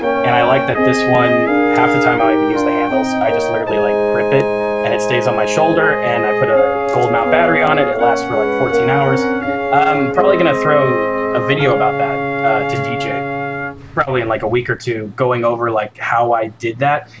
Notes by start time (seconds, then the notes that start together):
0.00 A#3 C#4 C#5 G5
0.74 C4 G#4 D#5
1.46 D4 A#4 F5
2.17 D#4 G4 G5
2.54 D4 F4
2.89 C4 D#4 D#5
3.25 A#3 C#5
3.64 G#3 C5 G#5
5.78 G#4 D#5
6.51 C#4 C#5 F5
7.24 B3
7.97 A#3 C#4 F#5
8.31 G#3 B4
8.70 A#3 A#4
9.06 C4
9.41 C#4 G#4 F5
10.14 G#3 C4 D#5
11.58 C#3 C#4 F5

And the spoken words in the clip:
And I like that this one, half the time I don't even use the handles. I just literally like grip it and it stays on my shoulder. And I put a gold mount battery on it. It lasts for like 14 hours. I'm probably going to throw a video about that uh, to DJ probably in like a week or two going over like how I did that.